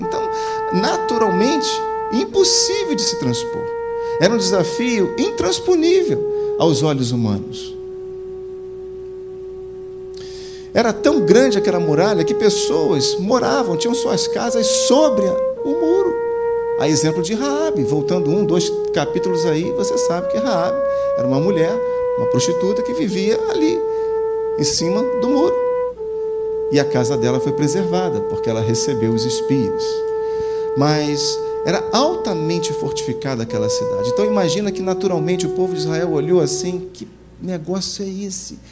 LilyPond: \new Staff \with { instrumentName = "horn" } { \time 4/4 \tempo 4 = 52 a'2 ais'2~ | ais'4 gis'4 fis'2~ | fis'4. gis'2 ais'8~ | ais'8 c''4 ais'4. gis'4~ |
gis'8 ais'8 b'8 cis''4 b'4. | a'4. b'4 a'4.~ | a'1~ | a'4 b'4 fis'2 | }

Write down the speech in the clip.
Então, naturalmente, impossível de se transpor. Era um desafio intransponível aos olhos humanos. Era tão grande aquela muralha que pessoas moravam, tinham suas casas sobre o muro. A exemplo de Raabe, voltando um, dois capítulos aí, você sabe que Raabe era uma mulher, uma prostituta que vivia ali, em cima do muro. E a casa dela foi preservada, porque ela recebeu os espias. Mas era altamente fortificada aquela cidade. Então imagina que naturalmente o povo de Israel olhou assim, que negócio é esse?